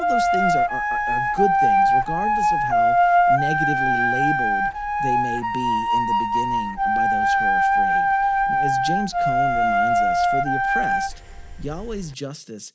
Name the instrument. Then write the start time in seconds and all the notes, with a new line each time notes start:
flute
0.00 F5
0.68 G#5
1.36 G5
2.05 G#5
2.70 F5
3.36 G5
4.73 G#5
5.41 A#5
6.75 G5
9.11 F5
10.44 G5